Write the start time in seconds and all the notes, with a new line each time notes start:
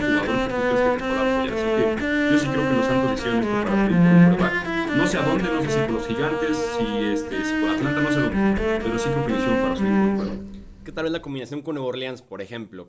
0.00 D4
0.26 C4
0.50 B3
0.99 C4
1.49 A3
2.00 D4
2.44 C4
3.19 A#3
3.42 G#3
3.68 G3
3.90 F3
4.42 F4
4.65 E4
4.88 D4
5.15 C4
5.40 A#3
5.66 A3
5.89 A#3
7.31 D#4
7.83 D4
8.32 G3
8.58 A3
8.80 A#3
9.29 C4
9.77 G3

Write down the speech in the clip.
jugador que tú crees que te pueda apoyar. Así que yo sí creo que los Santos hicieron esto para subir por un coreback. No sé a dónde, no sé si con los gigantes, si, este, si con Atlanta, no sé dónde, pero sí creo que lo hicieron para subir por un coreback. ¿Qué tal es la combinación con Nueva Orleans, por ejemplo?